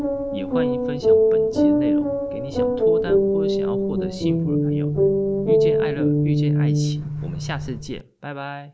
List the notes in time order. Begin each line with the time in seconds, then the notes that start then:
0.00 C#4
0.51 B3
1.02 A3
1.55 D4
2.01 C#4
2.55 B3
2.79 A3
3.08 G3
3.95 F#3
4.20 E3
4.44 D3
4.96 G3
5.46 A3
5.96 D3